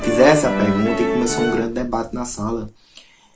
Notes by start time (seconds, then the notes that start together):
0.00 D3 D4 F#4 D5
0.41 G3 B4 E5
0.83 A3 C#4 A4
1.24 D3 A3 F#5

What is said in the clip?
fizesse a pergunta e começou um grande debate na sala.